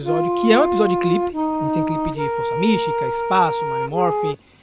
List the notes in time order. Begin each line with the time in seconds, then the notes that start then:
0.00 F4
1.30 D#4
2.15 A#4
3.91 G#4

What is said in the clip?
episódio que é um episódio de clipe. A gente tem clipe de Força Mística, Espaço, Mary Morphin,